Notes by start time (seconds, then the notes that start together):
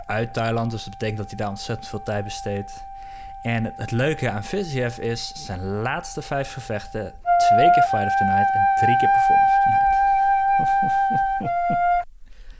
0.00 G5
7.24 F5
7.84 G5
11.42 F5